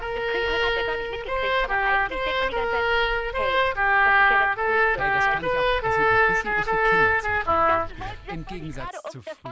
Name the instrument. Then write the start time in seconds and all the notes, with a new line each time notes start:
oboe
0.00 A#4
1.27 C5
1.68 G4
2.10 C5
2.51 A#4
3.33 C5
3.75 G4
4.56 A4
4.98 G4
5.42 B4
5.82 A4
6.44 G#4
6.66 A4
7.23 G#4
7.46 E4